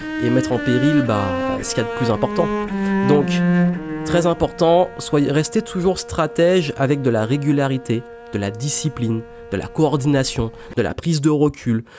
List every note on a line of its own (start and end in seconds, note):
0.00 0.52 D#4
0.54 1.06 D4
1.06 1.60 C4
1.62 2.14 A#3
2.14 2.68 G#3
2.69 3.19 G3
3.19 3.73 F3
3.75 4.28 D#3
4.28 10.70 A#3